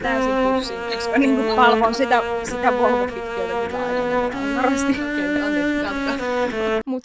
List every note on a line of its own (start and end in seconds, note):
0.03 0.62 C4
0.62 1.22 A#3
1.22 1.84 A3
1.85 2.47 A#3
2.50 3.08 B3
3.08 3.70 A#3
3.70 4.32 B3
4.32 4.94 C#4
4.95 5.88 D4
5.88 6.19 C#4
6.19 6.50 B3
6.51 6.82 A3